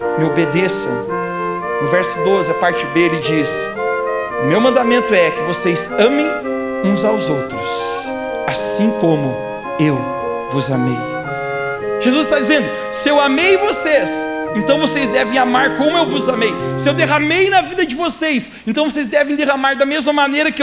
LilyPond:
<<
  \new Staff \with { instrumentName = "trumpet" } { \time 4/4 \tempo 4 = 112 ais'2 c''4 d''4 | c''4 d''4 dis''4 f''8 dis''8 | d''4 c''4 d''4 f''4 | e''2 f''8 g''4. |
gis''1 | fis''4 f''4 dis''2~ | dis''4 f''4 g''4 dis''4 | c''4 ais'4 gis'4 g'4 | }
  \new Staff \with { instrumentName = "horn" } { \time 4/4 f'4 g'8 ais'4 a'8 ais'4 | c''4 ais'2 c''4 | ais'4 c''4 ais'4 d''4 | c''2 ais'4 c''4~ |
c''2 cis''4. c''8 | ais'8 c''8 cis''4 c''2~ | c''4 cis''8 c''8 ais'2~ | ais'8 gis'4 g'4 f'4 e'8 | }
  \new Staff \with { instrumentName = "trombone" } { \time 4/4 d'2 f'2~ | f'2 g'4 f'4~ | f'2~ f'8 g'8 gis'4 | g'2 f'4 dis'4~ |
dis'2 f'2 | fis'4 gis'2.~ | gis'2 dis'2~ | dis'4.~ dis'16 cis'16 c'2 | }
  \new Staff \with { instrumentName = "tuba" } { \time 4/4 ais8 a8 g4 f4 ais4 | a4 ais4 a8 g8 a4 | ais4 a4 ais4 b4 | c'2 cis'4 c'8 ais8 |
gis2 cis'8 c'8 ais4 | dis4 cis4 gis2~ | gis4 cis'4 dis'4 dis4 | gis4 dis4 f4 c4 | }
>>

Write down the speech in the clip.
me obedeçam. No verso 12, a parte B, ele diz: O meu mandamento é que vocês amem uns aos outros, assim como eu vos amei. Jesus está dizendo: se eu amei vocês, então vocês devem amar como eu vos amei. Se eu derramei na vida de vocês, então vocês devem derramar da mesma maneira que